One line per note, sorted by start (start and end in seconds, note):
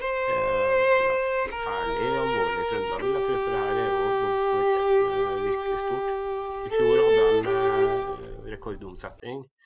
0.00 1.48 C5
1.51 2.99 A#4
3.00 6.69 G4
6.69 7.43 A4
7.45 8.19 G4